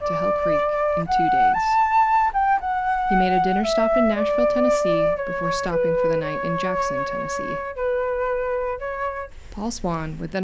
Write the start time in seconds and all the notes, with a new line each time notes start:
0.00 D5
1.06 F#5
1.53 A5
2.33 G5
2.60 F#5
3.63 E5
4.15 D5
5.16 C#5
5.70 B4
6.21 C#5
7.75 B4
8.79 C#5